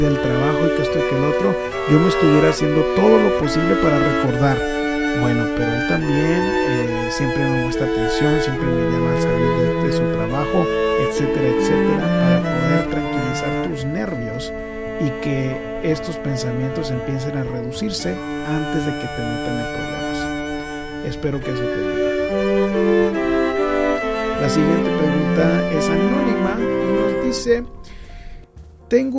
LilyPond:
<<
  \new Staff \with { instrumentName = "violin" } { \time 4/4 \tempo 4 = 70 d''2 e''4 d''4 | e''4 fis''4. g''8 a''4 | gis''4 fis''4 b'2 | cis''4 a'4 d''8 e''8 f''4 |
e''1~ | e''4 fis''2.~ | fis''4 d''2 e''4~ | e''4 d''2 c''4 | }
  \new Staff \with { instrumentName = "violin" } { \time 4/4 a'4 b'4 cis''4 b'4 | a'2. b'4~ | b'4 a'4 gis'2 | a'4 e'4 a'2~ |
a'1~ | a'1~ | a'2 b'8 a'8 g'4 | a'2 g'8 f'8 e'4 | }
  \new Staff \with { instrumentName = "viola" } { \time 4/4 fis'2 g'4 fis'4 | e'4 d'2 fis'4 | e'1~ | e'4 cis'4 d'2 |
cis'1~ | cis'4 d'2.~ | d'4 fis'4 g'8 f'8 e'8 d'8 | c'2 b4 g4 | }
  \new Staff \with { instrumentName = "cello" } { \time 4/4 d'4 b4 ais4 b4 | cis'4 d'2 dis'4 | e'2 e2 | a4. g8 f8 e8 d4 |
a1~ | a4 d2.~ | d4 d'4 g4 c'8 b8 | a8 g8 f4 g4 c4 | }
>>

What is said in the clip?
del trabajo y que esto y que el otro, yo me estuviera haciendo todo lo posible para recordar. Bueno, pero él también eh, siempre me muestra atención, siempre me llama al salir de, de su trabajo, etcétera, etcétera, para poder tranquilizar tus nervios y que estos pensamientos empiecen a reducirse antes de que te metan en problemas. Espero que eso te ayude. La siguiente pregunta es anónima y nos dice, tengo